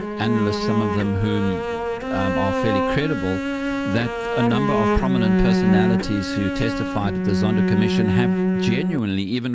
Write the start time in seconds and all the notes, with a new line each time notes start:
0.00 G#3
1.02 A#3
2.00 C4
2.99 C#4
4.02 A#3
4.50 G#3
4.99 F#3
6.02 C#4
7.01 F#3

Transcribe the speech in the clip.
analysts, some of them whom um, are fairly credible, that a number of prominent personalities who testified at the Zondo Commission have genuinely, even